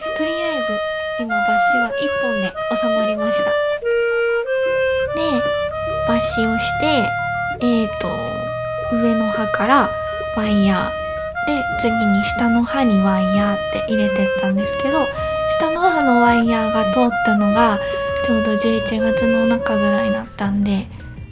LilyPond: \new Staff \with { instrumentName = "clarinet" } { \time 4/4 \tempo 4 = 95 dis''2 f''4 cis''4 | dis''4 d''4 ais'4 c''4 | d''4 dis''4 f''2 | dis''1~ |
dis''2 f''2 | dis''2 c''4 cis''4 | dis''4 f''4 dis''4 f''8 dis''8 | cis''2 c''4 cis''4 | }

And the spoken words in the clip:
とりあえず 今抜歯は1本で収まりました。で抜歯をしてえっ、ー、と上の歯からワイヤー。で次に下の歯にワイヤーって入れてったんですけど下の歯のワイヤーが通ったのが ちょうど11月の中ぐらいだったんで